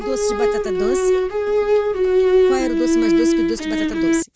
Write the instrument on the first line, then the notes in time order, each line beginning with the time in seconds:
viola
0.00 G#4
0.64 F#4
1.30 G#4
1.94 F#4
2.58 E4
3.59 D#4
3.93 E4